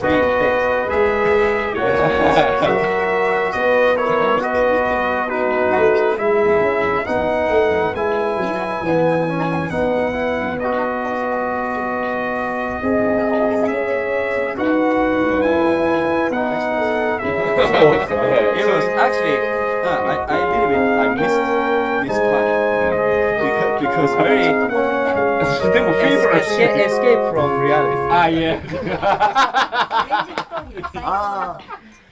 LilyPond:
<<
  \new Staff \with { instrumentName = "trumpet" } { \time 4/4 \tempo 4 = 68 dis''4 e''4 cis''4 e''4 | dis''8 cis''8 dis''4 b'4 e''4 | fis''4 gis''2 fis''4 | dis''2.~ dis''8 e''8~ |
e''8 fis''4 gis''4 fis''4 e''8~ | e''8 dis''2~ dis''8 f''4 | g''4 gis''4 dis''4 f''4 | fis''8 f''8 dis''2 cis''4 | }
  \new Staff \with { instrumentName = "horn" } { \time 4/4 b'2 cis''4 ais'4 | b'8 ais'8 b'4 fis'4 gis'4 | b'1~ | b'2~ b'8 dis''4 cis''8~ |
cis''8 b'2~ b'8 a'8 gis'8 | ais'8 c''2~ c''8 gis'4 | ais'4 c''4. ais'8 gis'4 | cis''2 c''4 gis'4 | }
  \new Staff \with { instrumentName = "trombone" } { \time 4/4 fis'4 gis'4 fis'2~ | fis'8 e'8 fis'4 dis'4 e'4 | dis'4 e'4 b8 cis'8 dis'8 e'8 | fis'2~ fis'8 gis'4.~ |
gis'8 fis'4 e'4 dis'4 e'8 | fis'8 gis'2 fis'8 f'8 dis'8 | cis'4 dis'4 gis'8 fis'8 f'8 dis'8 | cis'4 ais'4 gis'8 fis'8 f'4 | }
  \new Staff \with { instrumentName = "tuba" } { \time 4/4 b4 gis4 ais4 fis4 | b2~ b8 a8 gis8 cis'8 | b8 a8 gis8 fis8 e4 b4~ | b2~ b8 c'4 cis'8~ |
cis'8 dis'4 e'4 b4 cis'8~ | cis'8 gis2~ gis8 cis'8 c'8 | ais4 gis2 cis'8 c'8 | ais8 gis8 fis4 gis4 cis4 | }
>>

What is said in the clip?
three days. いや現実で朦朧とした時に起きて見て寝てまた見て寝るを繰り返したので、うの中に住んでいると、うんあのなこの世界に生きているような気分になったうん。だから大げさに言ってるつもりじゃないんですよ、 うん。ナイスな錯覚。そう。ですね It was そう actually, いう uh, I, I a little bit, I missed this time うん because because very っと戻りたいなと思ってうんでもフィーバーし escape, escape from reality. あいえ現実逃避で最高だと